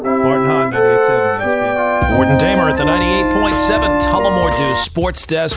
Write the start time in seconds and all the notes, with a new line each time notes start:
0.00 C4 E4 G4 E5
0.71 A3 A4 C5 F#5
1.37 B3 G4 D5 G5
1.77 F4
2.09 C4 D#4 C5
2.76 D4 F4 A5
3.13 D#4
3.49 D5
3.84 D4
4.15 A#3 A#5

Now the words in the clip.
Bart and Hahn, 98.7 ESPN. Gordon Damer at the 98.7 Tullamore Dew Sports Desk.